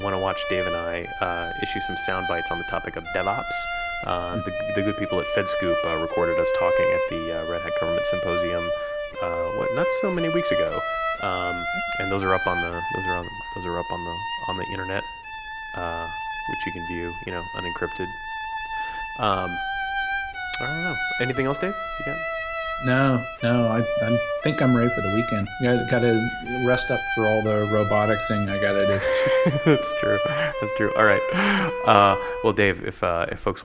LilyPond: \new Staff \with { instrumentName = "violin" } { \time 4/4 \tempo 4 = 59 d''4 g''2 f''4 | dis''4 d''4 c''4 d''4~ | d''4 c''4 d''8 e''8 f''4 | g''8 a''8 ais''2 a''4~ |
a''4 ais''8 a''4. g''4 | fis''4 e''2 d''4 | e''4 fis''4 g''4 e''4 | d''8 c''8 d''4 c''4 b'4 | }